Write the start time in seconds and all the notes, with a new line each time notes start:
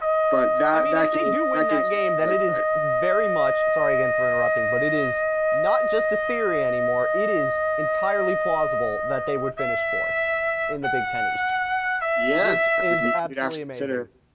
0.00 D#5
9.57 E5
10.83 F#5
12.01 E5